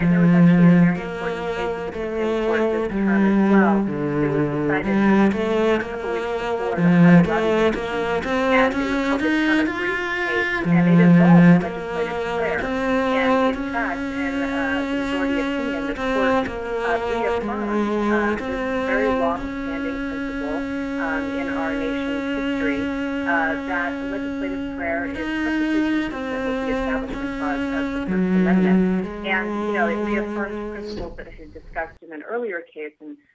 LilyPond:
\new Staff \with { instrumentName = "cello" } { \time 4/4 \tempo 4 = 62 f4 ais4 a4 g4 | d4 g8 a8 ais4 f8 a8 | ais8 c'8 cis'8 dis'8 f'4 f4 | ais4 c'4 cis'2~ |
cis'8 c'8 ais4 gis4 c'4 | cis'1~ | cis'2 dis'4 c'4 | cis'4 fis4 gis2 | }